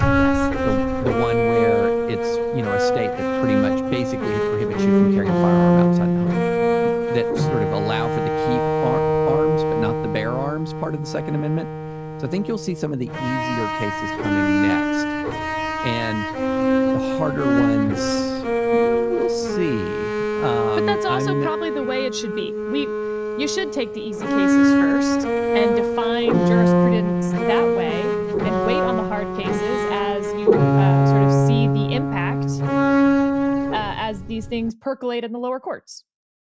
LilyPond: \new Staff \with { instrumentName = "double bass" } { \time 4/4 \tempo 4 = 57 cis'8 c'8 ais4. b8 c'4 | gis8 g8 f4 ais4 dis4~ | dis1~ | dis8 dis'4 d'4 dis'4 c'8~ |
c'8 cis'8 c'8 ais4 gis4.~ | gis2. cis'4 | ais4 f4 ais8 gis8 fis4 | gis4 cis2 cis'4 | }